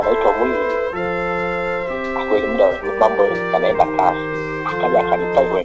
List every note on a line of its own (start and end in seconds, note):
0.00 0.92 A3
0.00 0.91 E4
0.00 0.45 A4
0.00 0.95 C5
0.48 0.95 B4
0.91 1.86 F3
0.91 1.85 A4
0.91 2.82 C5
0.91 1.88 F5
1.88 2.79 C4
1.88 4.69 G4
1.88 2.81 E5
2.79 3.26 G3
2.79 4.68 A#4
2.79 3.74 D5
3.29 3.75 F3
3.74 4.69 D#3
3.74 5.61 C5
4.68 5.61 F3
4.68 5.16 F4
4.68 5.61 A4
5.16 5.61 D#4